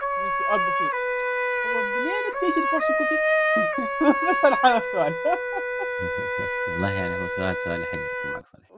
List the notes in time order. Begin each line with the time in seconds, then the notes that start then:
0.00 C#5
0.92 B4
2.33 C#5
2.79 D#5
3.72 C#5
4.68 B4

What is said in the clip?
من سؤال بسيط. هو منين بتيجي ال fortune cookie؟ بس هذا السؤال. والله يعني هو سؤال سؤال يحير يكون معك صالح.